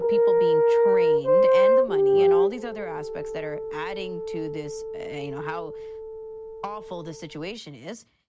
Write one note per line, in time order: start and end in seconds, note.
0.00 1.24 A#4
1.24 1.87 C5
1.88 2.51 G4
2.52 7.57 A4